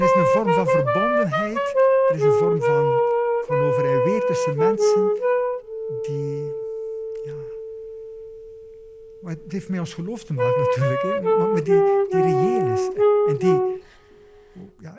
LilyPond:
\new Staff \with { instrumentName = "saxophone" } { \time 4/4 \tempo 4 = 139 c''4 ais'8 c''8 d''4 dis''8 cis''8 | c''4 gis'4 ais'2 | b'2~ b'8 a'8 gis'4 | b'4 a'2.~ |
a'1~ | a'1 | b'4 cis''4 a'4 g'4 | fis'2 gis'4 fis'4 | }